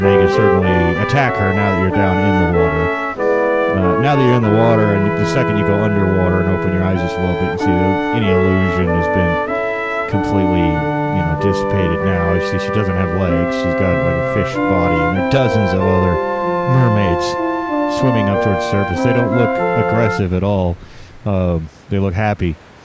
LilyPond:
<<
  \new Staff \with { instrumentName = "trumpet" } { \time 4/4 \tempo 4 = 95 g'4 d''4 e''4 fis''4 | e''4 d''4 cis''4 b'4~ | b'2. g''4 | fis''4 e''4 d''4 e''4 |
fis''2 d''2~ | d''4 e''2 f''4 | g''4 a''2.~ | a''4 g''4. f''4. | }
  \new Staff \with { instrumentName = "horn" } { \time 4/4 g'4 fis'8 b'8 a'2~ | a'4 e'4. fis'8 gis'4~ | gis'2. a'4~ | a'1~ |
a'2 b'2~ | b'4 c''2 b'4 | c''1 | d''2 c''2 | }
  \new Staff \with { instrumentName = "trombone" } { \time 4/4 b8 c'8 d'8 g'8 fis'8 e'8 d'4 | cis'4 b4 cis'8 d'8 e'4~ | e'1 | d'4 cis'4 d'4 e'4 |
d'2. g'4~ | g'2. f'4 | e'4 f'2.~ | f'2 e'4 a'4 | }
  \new Staff \with { instrumentName = "tuba" } { \time 4/4 g8 a8 b4 cis'4 d'4 | a4 gis4 a4 e4~ | e2. cis'4 | d'4 a4 b4 cis'4 |
d'4 d4 g2~ | g4 c'4 c4 d'4 | c'8 ais8 a8 g8 f4 f'8 e'8 | d'8 c'8 ais4 c'4 f4 | }
>>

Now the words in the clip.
Now you can certainly attack her. Now that you're down in the water. Uh, now that you're in the water, and the second you go underwater and open your eyes just a little bit, you can see that any illusion has been completely, you know, dissipated. Now she, she doesn't have legs; she's got like a fish body, and there are dozens of other mermaids swimming up towards the surface. They don't look aggressive at all. Um, they look happy,